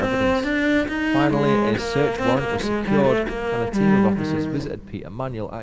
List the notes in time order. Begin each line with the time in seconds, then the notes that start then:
0.00 C4
0.43 D4
0.88 D#4
1.30 G#3
1.77 A#3
2.18 C4
2.37 A#3
2.62 G#3
2.87 G3
3.04 A3
3.28 A#3
3.72 G3
4.15 D#3